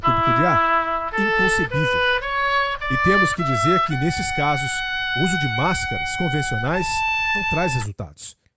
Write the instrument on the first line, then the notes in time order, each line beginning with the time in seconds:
oboe
0.02 E4
1.12 A4
1.70 B4
2.21 C#5
2.80 D5
3.38 E5
3.89 F#5
6.72 A5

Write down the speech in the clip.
cúbico de ar. Inconcebível. E temos que dizer que, nesses casos, o uso de máscaras convencionais não traz resultados.